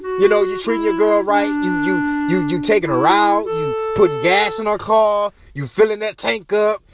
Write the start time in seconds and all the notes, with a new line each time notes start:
0.00 F#4
0.64 E4
1.27 D4
2.82 E4
3.43 A4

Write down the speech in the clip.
You know, you treating your girl right. You you you you taking her out. You putting gas in her car. You filling that tank up.